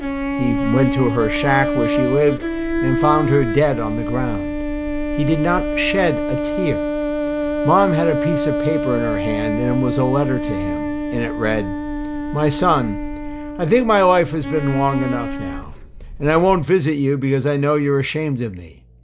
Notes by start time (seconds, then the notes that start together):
0.00 C#4
1.18 D4
2.41 E4
3.61 D4
14.42 C#4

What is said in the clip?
He went to her shack where she lived and found her dead on the ground. He did not shed a tear. Mom had a piece of paper in her hand, and it was a letter to him, and it read, My son, I think my life has been long enough now, and I won't visit you because I know you're ashamed of me.